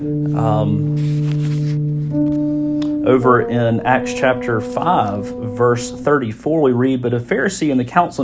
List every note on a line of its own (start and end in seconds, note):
0.00 2.10 D3
2.10 3.15 D4
3.20 3.94 A#3
3.94 6.05 B3